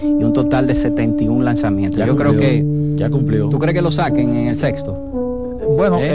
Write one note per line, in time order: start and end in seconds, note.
0.00 2.01 D4
2.01 4.04 D3
4.08 4.59 D4
4.61 5.12 C#4
5.12 5.59 B3
5.59 6.10 A3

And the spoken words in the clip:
y un total de 71 lanzamientos. Ya Yo creo que... ya cumplió. ¿Tú crees que lo saquen en el sexto? Bueno, ¿Eh?